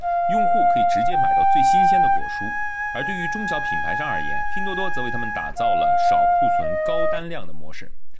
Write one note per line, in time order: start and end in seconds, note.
0.00 1.11 F5
1.11 2.18 G5
2.18 5.51 G#5
5.56 6.62 F5
6.62 7.17 D#5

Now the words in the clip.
用户可以直接买到最新鲜的果蔬。而对于中小品牌商而言，拼多多则为他们打造了少库存、高单量的模式。